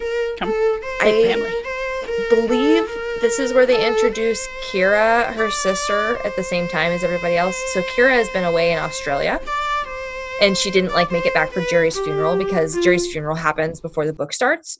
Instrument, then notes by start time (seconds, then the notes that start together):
viola
0.00 A#4
0.44 A4
0.82 C5
1.25 A#4
1.63 C5
2.07 A#4
2.48 A4
2.87 A#4
3.71 A4
4.12 C5
5.37 D5
6.15 C5
9.46 D5
9.84 C5
10.88 D5
11.09 C5
11.51 B4
11.94 G4
12.72 F4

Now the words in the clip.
Come. I family. believe this is where they introduce Ciara, her sister, at the same time as everybody else. So Ciara has been away in Australia. And she didn't like make it back for Gerry's funeral because Gerry's funeral happens before the book starts.